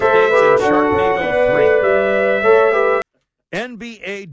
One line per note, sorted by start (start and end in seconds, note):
0.00 0.60 A3
0.00 0.30 A4
0.00 0.29 C5
0.00 0.59 E5
0.29 0.60 G4
0.29 0.59 B4
0.59 0.91 D4
0.59 1.20 F#4
0.59 1.20 A4
0.59 1.82 F#5
0.92 1.22 C#4
1.21 1.53 B3
1.21 2.42 B4
1.21 2.42 D5
1.54 1.81 A3
1.81 2.42 G3
1.81 3.02 E5
2.42 3.02 A3
2.42 2.72 A4
2.42 2.71 C#5
2.71 3.02 G4
2.71 3.02 B4